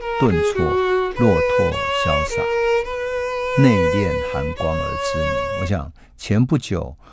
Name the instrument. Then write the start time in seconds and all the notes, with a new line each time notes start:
violin
0.00 A#4
0.30 G#4
0.55 F#4
1.16 B4
1.71 C#5
2.29 A#4
2.84 B4
4.56 C#5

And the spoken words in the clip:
顿挫、落拓、潇洒、内敛、含光而知名。我想前不久，